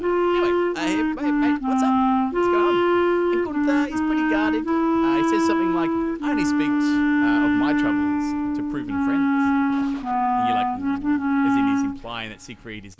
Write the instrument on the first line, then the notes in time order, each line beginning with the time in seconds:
clarinet
0.00 F4
0.75 D#4
1.19 D4
1.59 C4
2.31 F4
3.49 D4
3.88 D#4
4.63 E4
6.19 D4
8.85 C#4
10.00 B3
10.77 C#4
11.01 D4
11.17 C#4